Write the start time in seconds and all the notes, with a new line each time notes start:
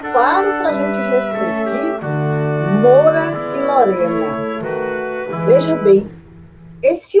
0.00 D4 A4 F#5
0.66 G3 B4 E5
1.00 C#4
1.16 B3
1.33 A3 C#4 A4
1.65 G4
1.98 D3 A3 F#4 D5
3.31 G#3 B3 E4
3.98 A3 C#5
4.61 D#3 F#4 B4
5.28 E3 G#3 E4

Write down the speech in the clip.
paro para a gente refletir Moura e Lorena. Veja bem, esse